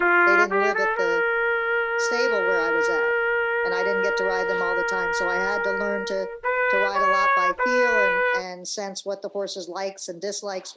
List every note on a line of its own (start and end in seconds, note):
0.00 0.48 F4
0.50 0.74 G4
0.74 0.96 A4
0.96 6.41 A#4
6.43 6.93 B4
6.93 7.55 C#5
7.58 8.43 B4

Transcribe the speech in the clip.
they didn't live at the stable where I was at, and I didn't get to ride them all the time. So I had to learn to to ride a lot by feel and and sense what the horse's likes and dislikes